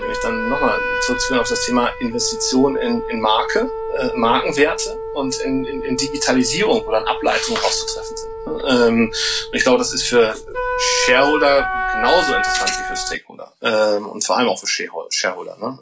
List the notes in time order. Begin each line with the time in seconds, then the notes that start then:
0.00 B4
2.10 A4
10.54 B4
11.56 F#4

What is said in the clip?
Nämlich dann nochmal zurückzuführen auf das Thema Investition in, in Marke, äh, Markenwerte und in, in, in Digitalisierung, wo dann Ableitungen rauszutreffen sind. Ähm, und ich glaube, das ist für Shareholder genauso interessant wie für Stakeholder ähm, und vor allem auch für Shareholder, ne?